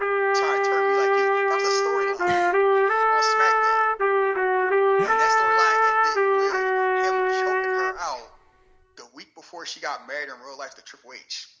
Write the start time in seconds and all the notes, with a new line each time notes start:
0.00 G4
2.19 F4
2.53 G4
2.89 A4
3.99 G4
4.35 F#4
4.71 G4
5.08 A4
6.15 G4
6.52 F#4